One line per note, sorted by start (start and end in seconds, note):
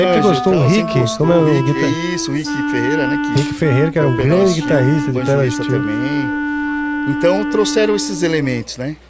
0.00 0.57 B3
0.61 1.20 A3
1.20 2.41 E4
2.42 3.60 D4
3.60 3.91 C#4
3.95 4.25 E4
4.26 4.56 A3
4.57 5.14 D4
5.14 5.44 C#4
5.44 8.62 D4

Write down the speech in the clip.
Sempre gostou tal, o Rick, gostou como é o o Rick, guitar- Isso, o Rick Ferreira, né? Que, Rick Ferreira, que era é um grande guitarrista de pedal steel. também. Então trouxeram esses elementos, né?